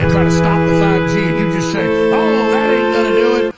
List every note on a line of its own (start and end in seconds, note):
0.00 1.75 E3
0.00 2.64 E4
0.00 1.75 G#4
0.00 1.74 B4
1.75 3.51 A3
1.75 3.51 A4
1.75 3.51 C5
2.64 3.51 F4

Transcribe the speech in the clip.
and try to stop the 5G. And you just say, oh, that ain't going to do it.